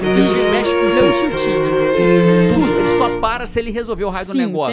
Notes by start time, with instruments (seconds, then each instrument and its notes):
0.00 cello F#3, viola F#4, violin A#4 D#5
0.34 cello G#3
0.62 cello A#3, viola F4, violin C#5
1.31 cello D#3, viola F#4, violin C5
1.91 viola F4, violin A4
1.97 cello F3
2.24 viola D#4
2.59 cello A#2, viola D4, violin F4 A#4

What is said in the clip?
O teu tio mexe com Meu tudo. tio Tid, tudo. tudo. Ele só para se ele resolver o raio do Sim, o negócio.